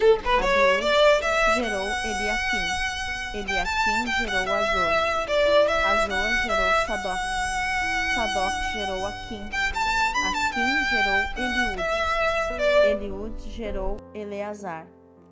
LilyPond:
\new Staff \with { instrumentName = "violin" } { \time 4/4 \tempo 4 = 148 a'8 b'8 cis''4 d''4 e''4 | fis''1~ | fis''8 g''8 a''4 g''8 fis''8 e''4~ | e''4 d''4 e''4 fis''4 |
e''4 fis''2.~ | fis''2.~ fis''8 g''8 | a''4 b''8 a''8 g''2 | fis''4 e''2 d''4 | }